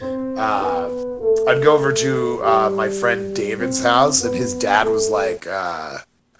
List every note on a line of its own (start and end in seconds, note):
0.01 0.61 C4
0.61 1.20 B3
1.20 2.40 A3
2.41 3.58 G3
3.58 4.18 C4
4.21 4.81 B3
4.82 5.37 A3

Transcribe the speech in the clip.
uh, I'd go over to uh, my friend David's house, and his dad was like, uh,